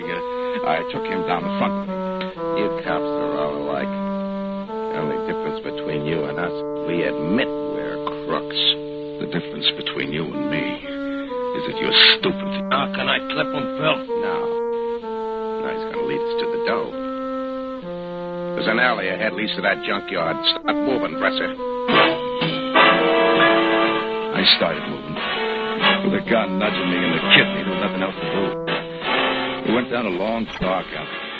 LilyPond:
\new Staff \with { instrumentName = "bassoon" } { \time 4/4 \tempo 4 = 64 b4 a8 g8 fis8 e8 d4 | g4 a4 d2~ | d2. d'8 cis'8 | b8 a8 g4 c'4 ais4 |
a4 ais4 c'4 f4~ | f4 f'8 e'8 d'8 c'8 b4 | c'8 ais8 a4 gis4 a8 g8 | fis4 g8 fis8 e4 c4 | }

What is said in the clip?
uh, I took him down the front way. You cops are all alike. The only difference between you and us is we admit we're crooks. The difference between you and me is that you're stupid. How can I clip him, Phil? No. Now he's going to lead us to the dough. There's an alley ahead leads to that junkyard. Start moving, Dresser. I started moving. With a gun nudging me in the kidney, there was nothing else to do. We went down a long, dark alley,